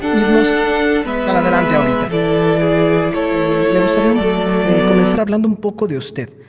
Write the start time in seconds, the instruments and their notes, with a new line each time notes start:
0.00 cello D4, viola D4, violin A4 F#5
1.04 cello G#3, viola B3, violin B4 E5
2.07 cello E3, viola E4, violin A4 D5
2.60 violin G#4
3.14 cello A3, violin A4 C#5
4.14 cello F#3, viola A3, violin D5
4.68 viola B3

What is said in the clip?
irnos tan adelante ahorita. Eh, me gustaría un, eh, comenzar hablando un poco de usted.